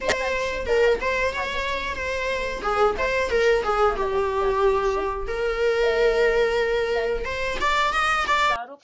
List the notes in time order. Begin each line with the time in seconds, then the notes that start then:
0.00 C5
0.66 A#4
1.00 C5
1.33 C#5
1.95 C5
2.62 G#4
2.98 C5
3.30 A#4
3.63 G#4
3.96 G4
5.27 A#4
7.24 C5
7.60 D5
7.93 D#5
8.27 D5